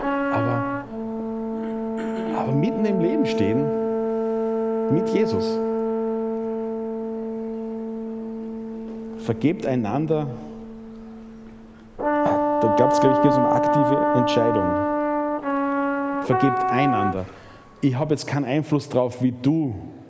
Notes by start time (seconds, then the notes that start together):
0.00 C#4
0.84 A3
12.00 D4
15.42 C#4
16.31 F#4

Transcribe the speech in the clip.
aber, aber mitten im Leben stehen mit Jesus. Vergebt einander. Da gab es, glaube ich, um aktive Entscheidung. Vergebt einander. Ich habe jetzt keinen Einfluss darauf, wie du